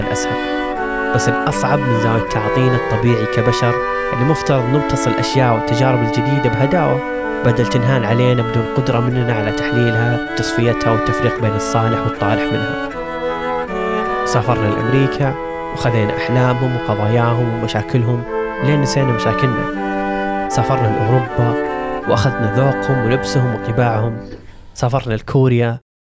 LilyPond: <<
  \new Staff \with { instrumentName = "oboe" } { \time 4/4 \tempo 4 = 79 b'4 fis'4 b'4 cis''4 | d''2 e''4 fis''4~ | fis''2 e''2 | fis''2 d''4 e''4 |
fis''4 e''4 d''4 cis''4 | b'1 | c''4 d''4 b'4 a'8 b'16 c''16 | a'4 g'2. | }
  \new Staff \with { instrumentName = "flute" } { \time 4/4 fis'2 b'4. ais'8 | b'2 a'2~ | a'4 b'2 a'4~ | a'1~ |
a'4. gis'8 fis'4 e'8 fis'8 | gis'1 | a'2 g'2 | fis'4 d'2. | }
  \new Staff \with { instrumentName = "cello" } { \time 4/4 d'4 cis'4 d'4 g'4 | fis'4 g'4 e'4 d'4~ | d'2. cis'4 | d'4. e'8 fis'4 cis'4 |
d'8 cis'8 b4 a8 b8 cis'8 d'8 | e'1~ | e'4 d'2 e'4 | d'8 c'8 b2. | }
  \new Staff \with { instrumentName = "bassoon" } { \time 4/4 b4 a4 g8 fis8 e4 | b2 cis'4 d'4~ | d'8 cis'8 b8 a8 g4 a4 | d2 d'4 a4 |
d4 e4 fis8 gis8 a4 | e1 | a8 g8 fis4 g4 c4 | d4 g,2. | }
>>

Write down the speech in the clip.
الأسهل. بس الأصعب من زاوية تعاطينا الطبيعي كبشر اللي مفترض نمتص الأشياء والتجارب الجديدة بهداوة بدل تنهان علينا بدون قدرة مننا على تحليلها وتصفيتها والتفريق بين الصالح والطالح منها. سافرنا لأمريكا وخذينا أحلامهم وقضاياهم ومشاكلهم لين نسينا مشاكلنا. سافرنا لأوروبا وأخذنا ذوقهم ولبسهم وطباعهم. سافرنا لكوريا